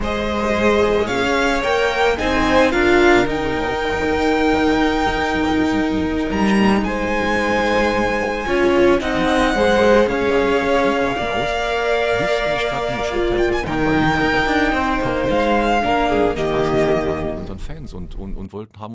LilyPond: <<
  \new Staff \with { instrumentName = "violin" } { \time 4/4 \tempo 4 = 110 dis''2 f''4 g''4 | gis''4 f''4 g''2~ | g''2.~ g''8 ais''8~ | ais''8 gis''2.~ gis''8~ |
gis''8 fis''2 f''4.~ | f''1~ | f''8 g''16 gis''16 g''2. | f''2 dis''2 | }
  \new Staff \with { instrumentName = "violin" } { \time 4/4 c''2 cis''2 | c''4 ais'2.~ | ais'1~ | ais'8 c''2. cis''8~ |
cis''8 dis''4 c''4 cis''4.~ | cis''8 d''2.~ d''8~ | d''4 ais'2 c''4~ | c''4 ais'8 gis'8 g'2 | }
  \new Staff \with { instrumentName = "viola" } { \time 4/4 gis'2. ais'4 | dis'4 f'4 dis'2~ | dis'1~ | dis'2.~ dis'8 f'8~ |
f'8 dis'4 gis'2~ gis'8~ | gis'8 ais'2.~ ais'8 | f'4 dis'2.~ | dis'4 d'4 ais2 | }
  \new Staff \with { instrumentName = "cello" } { \time 4/4 gis2 cis'4 ais4 | c'4 d'4 dis'2~ | dis'2.~ dis'8 g8~ | g8 gis2. cis'8~ |
cis'8 c'4 gis4 cis'4.~ | cis'8 ais2.~ ais8~ | ais4 dis4 dis'8 d'8 c'8 ais8 | gis4 ais4 dis2 | }
>>